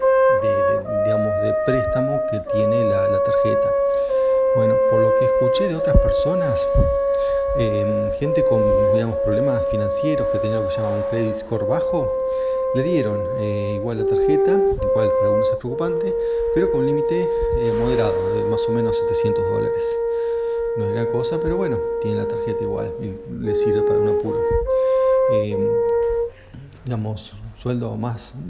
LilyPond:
\new Staff \with { instrumentName = "horn" } { \time 4/4 \tempo 4 = 73 c''8 cis''8 dis''2 cis''4~ | cis''4 c''2 cis''4~ | cis''2 c''4 cis''4~ | cis''2 c''2~ |
c''4 g'4 c''4 ais'4~ | ais'1~ | ais'1~ | ais'8 gis'4 ais'8 c''4 ais'4 | }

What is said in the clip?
de, digamos, de préstamo que tiene la, la tarjeta. Bueno, por lo que escuché de otras personas, Em, gente con digamos, problemas financieros que tenía lo que se llama un credit score bajo, le dieron eh, igual la tarjeta, lo cual para algunos es preocupante, pero con un límite eh, moderado, de más o menos 700 dólares. No es gran cosa, pero bueno, tiene la tarjeta igual y le sirve para un apuro. Em, digamos, sueldo más